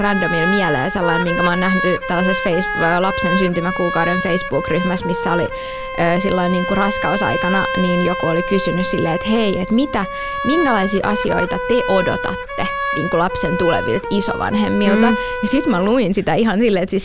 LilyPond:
\new Staff \with { instrumentName = "oboe" } { \time 4/4 \tempo 4 = 120 gis'2 ais'8 c''8 cis''4 | c''4 gis'4 c''4 cis''4~ | cis''4 c''4 ais'4 c''4~ | c''1~ |
c''1 | cis''2 b'8 ais'8 b'4~ | b'4 cis''4. b'4. | ais'4 b'2. | }